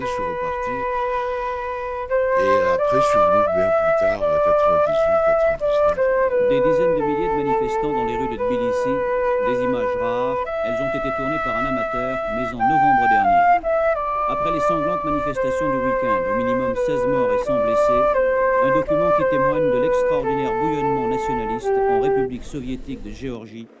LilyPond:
\new Staff \with { instrumentName = "flute" } { \time 4/4 \tempo 4 = 86 b'2. c''4 | d''4 e''4 d''4 e''4 | d''8 c''8 b'4 a'2 | b'2. e''4~ |
e''2 g''4 f''8 e''8 | d''2 c''2 | b'4 d''4 c''4 d''8 c''8 | b'4 a'2 g'4 | }